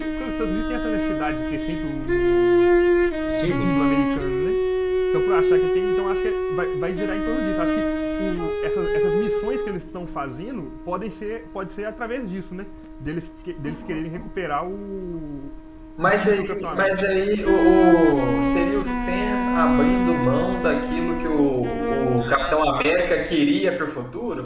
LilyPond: \new Staff \with { instrumentName = "viola" } { \time 4/4 \tempo 4 = 86 dis'2. f'4~ | f'8 dis'8 cis'4 fis'2~ | fis'2 dis'2 | gis'2 dis'2~ |
dis'1~ | dis'1~ | dis'4 e'4 cis'4 b4~ | b2. ais4 | }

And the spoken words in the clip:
Porque os Estados Unidos têm essa necessidade de ter sempre um, símbolo, um símbolo americano, né? Então, por achar que tem. Então, acho que vai, vai gerar em torno disso. Acho que o, essas, essas missões que eles estão fazendo podem ser, pode ser através disso, né? Deles, deles quererem recuperar o, mas aí, mas aí o, o, seria o Sam abrindo mão daquilo que o, o Capitão América queria para o futuro?